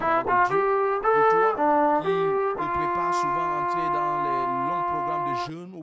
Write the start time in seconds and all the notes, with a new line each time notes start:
0.00 E4
0.28 F4
0.49 G4
1.03 A4
1.56 D4
2.04 G4
2.58 F4